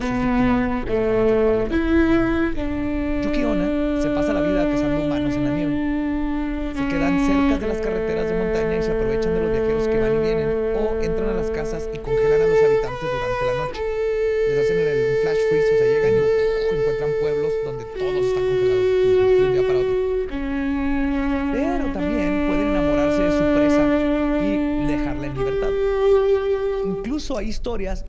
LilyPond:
\new Staff \with { instrumentName = "viola" } { \time 4/4 \tempo 4 = 71 b4 a4 e'4 d'4~ | d'1 | cis'4 a2.~ | a2~ a16 a'4 b'8.~ |
b'16 a'2.~ a'8.~ | a'4~ a'16 fis'2~ fis'8. | cis'2 d'2~ | d'2 g'2 | }